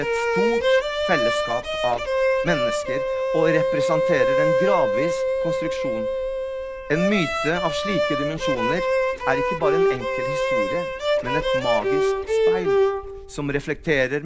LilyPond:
\new Staff \with { instrumentName = "violin" } { \time 4/4 \tempo 4 = 147 ais'4. c''8 d''2 | dis''8. d''16 c''4 d''4 c''4~ | c''1~ | c''1~ |
c''4 d''8 e''4 d''4.~ | d''8 c''8 b'8 c''4 b'4 g'8~ | g'8 c''2~ c''8 d''8 b'8 | c''8 d''8 g'4 a'4 g'4 | }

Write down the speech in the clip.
et stort fellesskap av mennesker og representerer en gradvis konstruksjon. En myte av slike dimensjoner er ikke bare en enkel historie, men et magisk speil som reflekterer